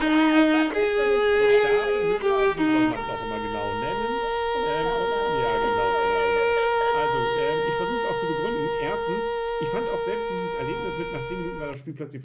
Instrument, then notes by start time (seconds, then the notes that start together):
violin
0.00 D#4
0.73 G#4
2.21 G4
2.57 D#4
2.95 A#4